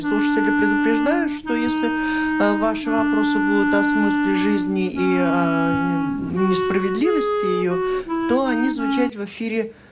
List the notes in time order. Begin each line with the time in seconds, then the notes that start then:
0.00 D4
1.43 D#4
2.82 D4
4.92 C#4
6.33 F#4
7.00 G#4
7.66 F#4
8.05 E4
8.40 D#4
8.74 C#4